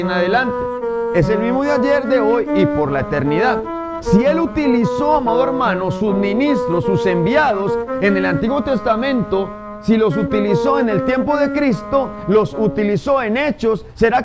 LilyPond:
\new Staff \with { instrumentName = "bassoon" } { \time 4/4 \tempo 4 = 149 fis4 b4 ais4 fis4 | b4 cis'4 d'4 gis4 | a4 e'4 ais8 fis8 gis8 ais8 | b4 e4 fis4 b,4 |
b4 ais4. gis8 ais8 c'8 | cis'4 gis2.~ | gis4 cis'8 c'8 ais4 c'4 | cis'4 gis2 cis4 | }